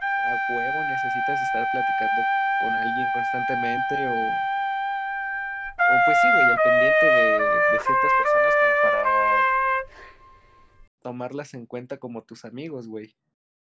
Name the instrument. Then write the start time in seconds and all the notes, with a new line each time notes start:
trumpet
0.00 G5
5.78 F5
6.57 D#5
7.38 D5
7.85 C5
8.24 D5
9.04 C5